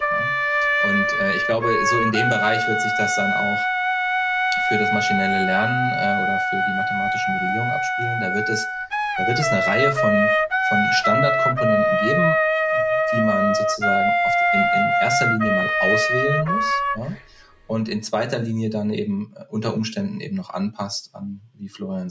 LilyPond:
\new Staff \with { instrumentName = "trumpet" } { \time 4/4 \tempo 4 = 113 d''2. cis''4 | fis''1~ | fis''1~ | fis''1~ |
fis''8. gis''8 fis''8 e''4 dis''4 fis''16~ | fis''8. e''4 dis''2~ dis''16~ | dis''2 f''2~ | f''4 dis''2 cis''4 | }